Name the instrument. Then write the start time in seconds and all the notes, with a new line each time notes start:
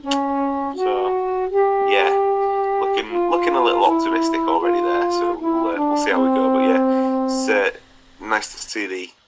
saxophone
0.00 C#4
0.73 F#4
1.49 G4
3.08 F4
3.83 E4
4.58 F4
5.38 E4
5.74 D4
6.10 C4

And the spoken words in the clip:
So, yeah, looking looking a little optimistic already there. So we'll uh, we'll see how we go. But yeah, it's uh, nice to see the